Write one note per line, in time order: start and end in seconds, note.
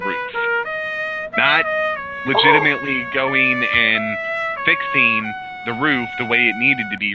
0.00 0.33 B4
0.33 0.64 A#4
0.64 1.29 D#5
1.32 1.64 E5
1.64 1.96 D#5
1.96 3.25 C#5
3.25 3.90 D5
3.93 4.56 E5
4.56 5.21 C#5
5.23 6.98 F#5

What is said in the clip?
roof not oh. legitimately going and fixing the roof the way it needed to be